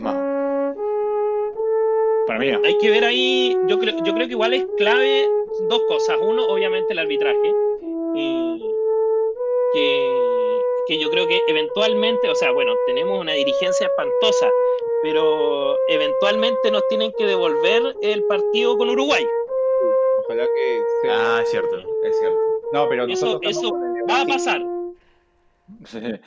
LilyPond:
\new Staff \with { instrumentName = "horn" } { \time 4/4 \tempo 4 = 77 cis'4 gis'4 a'4 gis'4 | fis'4 e'8 fis'8 gis'4 a'4~ | a'4 gis'4 e'4 a'4 | b'2 ais'4 b'4~ |
b'4 cis''4 b'4 ais'4 | c''2 ais'4 gis'4~ | gis'8 ais'8 c''4 ais'2 | a'4 ais'8 fis'8 f'2 | }